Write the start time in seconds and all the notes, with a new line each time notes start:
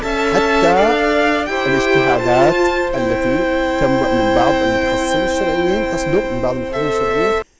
0.00 C#4 A4 E5 A5
0.75 D4 D5 F5
1.45 E4 G4 C5 G5
2.18 F4 A5
2.91 C4 E4 G5
6.71 A4 E5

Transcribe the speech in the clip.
حتى الاجتهادات التي تنبع من بعض المتخصصين الشرعيين تصدر من بعض المتخصصين الشرعيين